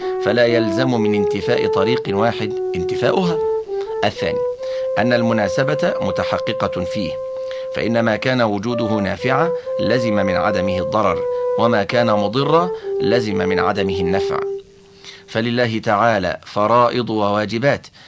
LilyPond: \new Staff \with { instrumentName = "horn" } { \time 4/4 \tempo 4 = 131 fis'4 e'4 gis'4 a'4~ | a'8 g'8 fis'2 a'4 | g'8 a'8 b'4 c''2~ | c''1~ |
c''2. d''4 | b'4 c''2. | b'2 c''4 b'8 a'8 | g'4 a'4 g'2 | }